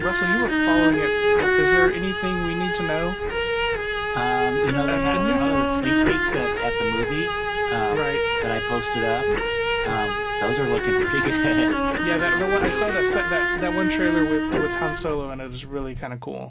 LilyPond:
\new Staff \with { instrumentName = "cello" } { \time 4/4 \tempo 4 = 128 f'4 dis'4 gis'4 fis'4 | gis'2. ais'4 | gis'2 cis'2~ | cis'8 dis'8 f'8 gis'8 ais'4 gis'4~ |
gis'4 ais'4 gis'2 | ais'4 gis'2 fis'8 f'8 | dis'4 cis'8 dis'8 f'8 g'8 gis'8 fis'8 | f'4 dis'2 f'4 | }